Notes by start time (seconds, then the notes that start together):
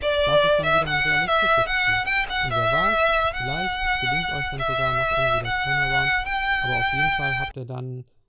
0.02 D5
0.63 E5
0.86 F#5
1.27 E5
1.66 F#5
2.05 G5
2.29 F#5
2.50 E5
3.33 F#5
4.59 E5
5.44 F#5
6.25 G5